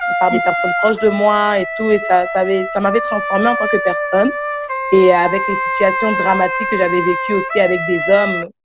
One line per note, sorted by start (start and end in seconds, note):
0.00 0.94 F5
0.96 2.83 E5
2.83 4.69 D5
4.69 7.49 C5
7.49 8.43 E5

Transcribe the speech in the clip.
par des personnes proches de moi et tout. Et ça, ça, ça m'avait transformée en tant que personne. Et avec les situations dramatiques que j'avais vécues aussi avec des hommes